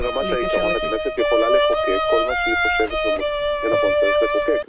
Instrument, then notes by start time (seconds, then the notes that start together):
violin
0.01 D#5
1.18 D5
1.74 D#5
2.28 F5
2.90 D#5
3.19 D5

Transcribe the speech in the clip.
קודם כל, ברמת העיקרון הכנסת יכולה לחוקק כל מה שהיא חושבת ונכון צריך לחוקק.